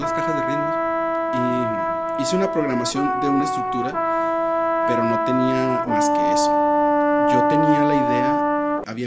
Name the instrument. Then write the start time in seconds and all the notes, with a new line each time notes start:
trombone
0.00 E4
2.94 F#4
3.93 E4
5.87 D4